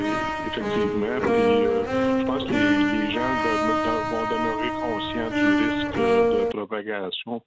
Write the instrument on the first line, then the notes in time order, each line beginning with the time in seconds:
double bass
0.00 D#4
0.60 G#3
1.25 A#3
1.86 C4
2.51 D4
3.12 D#4
5.31 D4
5.95 A#3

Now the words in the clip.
effectivement. Puis euh, je pense que les, gens vont demeurer conscients du risque de propagation.